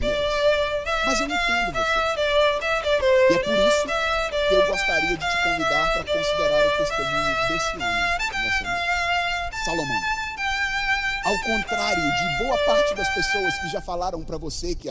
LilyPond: \new Staff \with { instrumentName = "violin" } { \time 4/4 \tempo 4 = 139 d''2 e''4 f''4 | e''4 d''4 e''8 d''8 c''4 | d''4 e''4 d''4 g''4 | f''4 e''4 d''2 |
e''2 f''4 a''16 g''8. | f''2 a''2 | g''2 a''8 g''8 f''4~ | f''4 d''4 g''2 | }